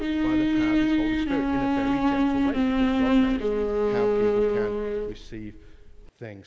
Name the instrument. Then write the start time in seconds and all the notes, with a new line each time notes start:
viola
0.00 D#4
1.26 C#4
2.53 C4
3.40 G#3